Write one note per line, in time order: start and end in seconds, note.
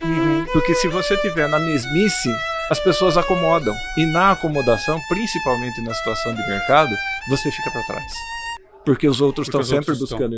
0.01 0.46 E4
0.46 0.90 B4
0.90 1.35 D5
1.36 1.81 E5
1.82 2.26 F#5
2.26 2.71 E5
2.73 3.18 D5
3.18 3.61 C#5
3.61 4.51 F#5
4.54 4.96 G#5
4.96 5.86 A5
5.89 6.34 E5
6.35 6.75 F5
6.75 7.20 G5
7.20 8.11 A5
8.13 8.57 A#5